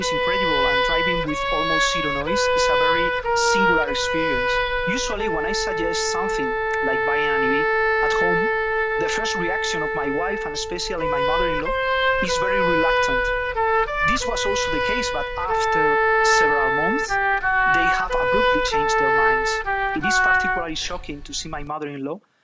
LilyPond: \new Staff \with { instrumentName = "oboe" } { \time 4/4 \tempo 4 = 93 b'2 cis''4. b'8~ | b'4 ais'4 b'2 | a'1~ | a'1~ |
a'4 b'4 c''4 b'4~ | b'4 a'8 d''8 b'2 | a'2~ a'8 g'8 fis'4 | b'4 a'4. g'8 fis'4 | }